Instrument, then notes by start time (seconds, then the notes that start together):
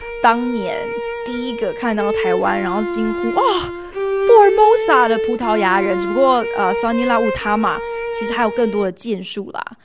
violin
0.00 A#4
1.96 A4
2.43 F4
3.94 G4
4.41 A4
5.42 F4
6.38 A#4
6.89 C5
7.39 A#4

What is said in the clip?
当年第一个看到台湾，然后惊呼哇。哦 Formosa 的葡萄牙人，只不过呃，萨尼拉乌塔玛其实还有更多的建树啦。